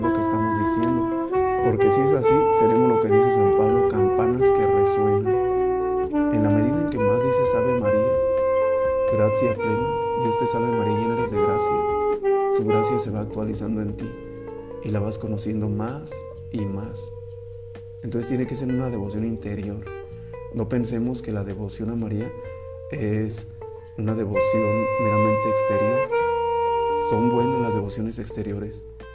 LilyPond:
\new Staff \with { instrumentName = "saxophone" } { \time 4/4 \tempo 4 = 69 e'4. fis'8 g'8 a'4 g'8~ | g'8 fis'8 g'4 fis'4 d'4 | b'4 c''2 ais'4~ | ais'4 gis'4 g'8 gis'8 ais'4~ |
ais'1~ | ais'1~ | ais'1 | c''2 ais'2 | }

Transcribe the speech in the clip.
lo que estamos diciendo. Porque si es así, seremos lo que dice San Pablo, campanas que resuenan. En la medida en que más dices Ave María, gracia plena, Dios te salve María, llena de gracia. Su gracia se va actualizando en ti y la vas conociendo más y más. Entonces tiene que ser una devoción interior. No pensemos que la devoción a María es una devoción meramente exterior. Son buenas las devociones exteriores,